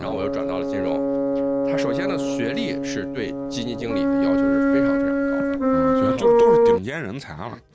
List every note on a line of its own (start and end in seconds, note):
0.00 3.82 C#3
3.87 5.59 C#4
5.59 6.17 C4
6.20 6.78 A#3